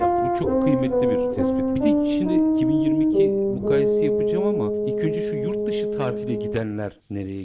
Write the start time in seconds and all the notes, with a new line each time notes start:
0.00 F4
0.46 C4
0.90 B3
1.37 C4
1.80 D4
2.25 D#4
3.13 G3
3.62 G#3